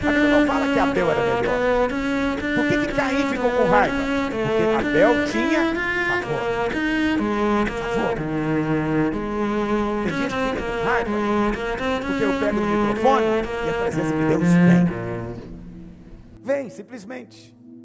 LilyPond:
\new Staff \with { instrumentName = "cello" } { \time 4/4 \tempo 4 = 125 d'4 cis'4 ais4 b4 | cis'4 d'4 cis'4 b4 | cis'4 a4 d'4 e'4 | f'4 ais4 dis'4 gis4 |
ais4 dis2 gis4~ | gis4 cis'8 c'8 ais4 gis4 | ais8 c'8 cis'4 gis4 a4 | ais4 dis4 f4 ais,4 | }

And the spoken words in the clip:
A Bíblia não fala que Abel era melhor. Por que, que Caim ficou com raiva? Porque Abel tinha favor. Favor. Tem gente que fica com raiva, porque eu pego no microfone e a presença de Deus vem. Vem, simplesmente.